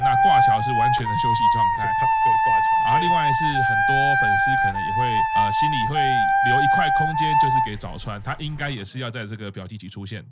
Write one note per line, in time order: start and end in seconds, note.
0.00 0.55 G5
0.55 1.00 G#5
1.04 1.77 A#5
1.77 3.52 A5
3.52 4.71 G5
4.73 5.92 A5
5.93 7.12 G5
7.12 7.71 A5